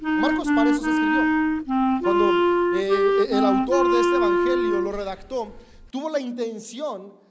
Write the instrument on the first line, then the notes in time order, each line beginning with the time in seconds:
clarinet
0.00 D#4
0.42 D4
0.79 D#4
1.66 C4
2.01 F4
2.86 G4
3.26 C4
3.68 F4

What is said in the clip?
Marcos para eso se escribió. Cuando eh, el autor de este evangelio lo redactó, tuvo la intención